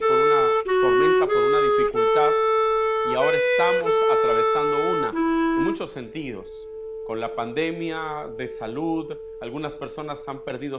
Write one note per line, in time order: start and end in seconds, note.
0.00 0.64 A4
0.65 1.26 F#4
1.26 1.90 G#4
1.93 3.19 A4
3.19 3.82 B4
3.83 5.11 A4
5.12 5.76 E4
5.76 10.69 A4